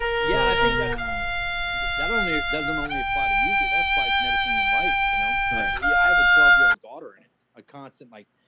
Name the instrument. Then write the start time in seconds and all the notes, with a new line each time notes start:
oboe
0.00 A#4
0.97 F5
2.89 G5
5.81 F5